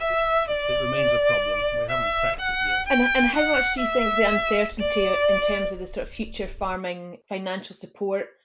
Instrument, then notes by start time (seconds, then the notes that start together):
violin
0.00 E5
0.47 D5
1.88 E5
2.38 F#5
2.85 G5
3.33 F#5
3.77 E5
4.79 D5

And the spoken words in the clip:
It, it remains a problem. We haven't cracked it yet. And and how much do you think the uncertainty in terms of the sort of future farming financial support